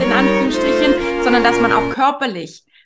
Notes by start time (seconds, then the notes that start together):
0.00 G3 D#4 A#4 C#5
0.48 A3 F4 C5
0.98 A#3 C#4 A#4
1.48 A#2